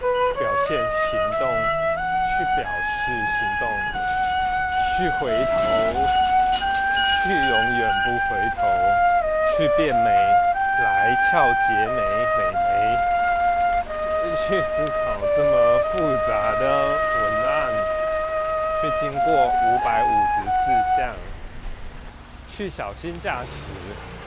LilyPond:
\new Staff \with { instrumentName = "flute" } { \time 4/4 \tempo 4 = 91 b'8 cis''8 dis''4 e''4 fis''4 | gis''2 fis''2 | e''4 fis''4 g''2~ | g''4 f''4 dis''8 d''8 f''4 |
g''2 dis''4 f''4~ | f''4 dis''2 d''4 | dis''1~ | dis''4 f''8 fis''8 gis''4 fis''4 | }